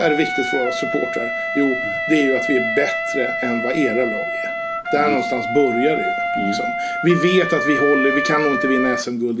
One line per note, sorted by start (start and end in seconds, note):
0.00 0.65 F#5
0.65 4.84 E5
4.84 7.09 F5
7.09 9.02 D5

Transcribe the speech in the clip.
är viktigt för våra supportrar? Jo, det är ju att vi är bättre än vad era lag är. Där någonstans börjar det ju. Liksom. Vi vet att vi håller, vi kan nog inte vinna SM-guld